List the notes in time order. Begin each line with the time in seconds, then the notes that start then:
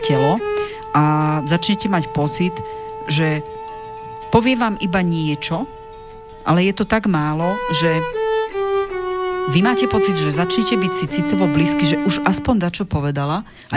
0.00 A4
0.38 G#4
0.70 A4
7.40 B4
8.12 A4
8.52 G4
8.90 F#4
9.59 G4
10.34 F#4
11.08 D4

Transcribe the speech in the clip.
telo a začnete mať pocit, že povie vám iba niečo, ale je to tak málo, že vy máte pocit, že začnete byť si citovo blízky, že už aspoň dačo povedala a